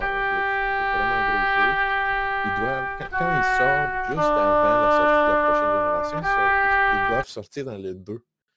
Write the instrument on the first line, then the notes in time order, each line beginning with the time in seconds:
oboe
0.00 G4
3.11 F#4
4.15 D4
6.22 G4